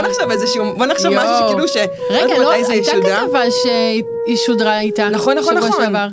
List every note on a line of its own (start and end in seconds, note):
0.00 0.79 B4
0.81 1.98 C#5
1.98 2.75 B4
2.75 3.14 A#4
3.16 3.95 B4
3.96 4.75 A#4
4.77 5.94 G#4